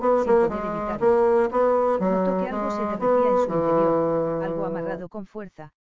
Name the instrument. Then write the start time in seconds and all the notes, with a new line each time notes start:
bassoon
0.00 B3
0.26 A#3
0.48 G#3
0.99 A#3
1.51 B3
1.99 F#3
2.50 G#3
2.99 B3
3.47 E3